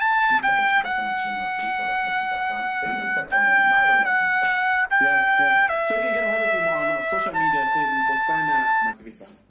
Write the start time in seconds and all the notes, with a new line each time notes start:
0.00 A5
0.42 G5
0.84 F#5
3.30 G5
4.05 F#5
4.90 G5
5.68 E5
7.32 A5